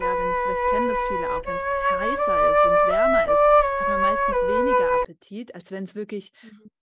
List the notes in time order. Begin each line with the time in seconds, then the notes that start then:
0.00 B4
1.45 C#5
2.17 D5
2.90 E5
3.26 D5
3.61 C#5
4.32 B4